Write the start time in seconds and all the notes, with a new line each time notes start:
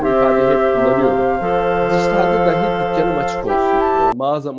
0.00 C4 G4 C5 E5
0.74 C3
1.02 F5
1.40 F3 A4
3.44 E4 G4 G5
3.80 A5